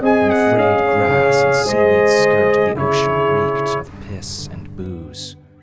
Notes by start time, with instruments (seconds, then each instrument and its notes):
0.00 tuba C4, trombone G#4, horn D#5, trumpet G#5
0.30 trumpet F#5
0.55 tuba C#4, trumpet F5
0.85 horn C#5
0.99 horn C5
1.07 tuba C#3, horn C#5
1.64 tuba G#3, horn C5, trumpet D#5
2.73 tuba C#3, trombone E4, horn G#4, trumpet C#5